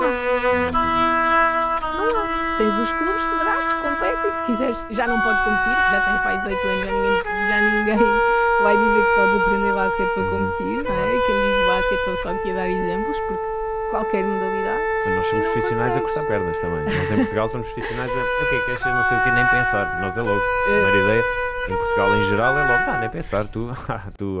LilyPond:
\new Staff \with { instrumentName = "oboe" } { \time 4/4 \tempo 4 = 83 b4 e'4. dis'8 e'4~ | e'2. fis'4~ | fis'4 b'8 ais'8 gis'4 ais'4~ | ais'2. b'4~ |
b'4 a'2.~ | a'1~ | a'4 b'4 fis'2 | b'2 ais'4 fis'4 | }